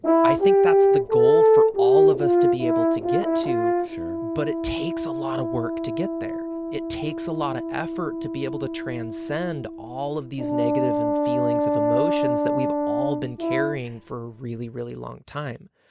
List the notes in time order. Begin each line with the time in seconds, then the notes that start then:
0.04 E4
0.39 G4
1.09 A4
1.74 G4
2.18 F4
2.58 E4
3.03 F4
3.23 E4
3.44 F4
3.87 E4
10.38 D4
13.38 E4